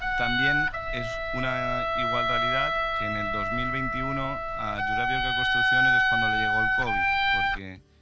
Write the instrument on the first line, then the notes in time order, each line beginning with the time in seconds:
oboe
0.00 F#5
0.73 E5
4.77 F#5
6.86 G5